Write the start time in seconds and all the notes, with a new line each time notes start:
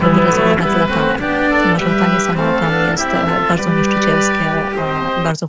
0.00 E3 G3 B3 E4
0.28 F#3 A3
0.60 G3 B3 E4 B4
0.88 A3 C4 F#4
1.18 B3 D4 G4 D5
1.50 A4
1.76 G3 G4 B4 E5
2.33 A3 C4 A4 F5
2.66 B3 D4
2.95 C4 E4 G4 E5
3.25 F4 A4
3.55 G3 G4 B4 D5
4.75 C4 C5 D#5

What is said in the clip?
żeby rezygnować z latania. Ponieważ latanie samolotami jest e, bardzo niszczycielskie, e, bardzo